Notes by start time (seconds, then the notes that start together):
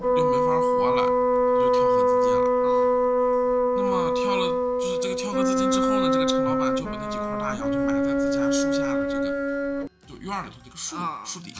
0.00 B3
5.30 C4
6.83 G#3
7.57 C#4